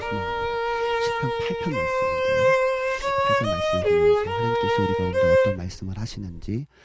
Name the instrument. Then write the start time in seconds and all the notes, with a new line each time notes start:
violin
0.00 A#4
1.71 C5
3.01 C#5
3.43 D#5
3.84 G#4
4.27 A#4
5.12 C5